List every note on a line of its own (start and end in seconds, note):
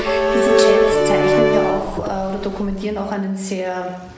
0.00 0.90 A3
0.00 0.93 G4
0.00 1.82 A4
0.00 0.94 C#5
0.90 1.80 D3
0.90 1.85 F#4
0.90 1.84 D5